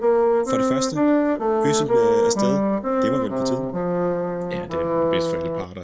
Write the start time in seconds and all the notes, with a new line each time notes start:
0.00 A#3
0.45 C4
0.95 D4
1.38 A3
1.87 A#3
2.34 G3
2.82 C4
3.28 C3
3.72 F3
4.68 E3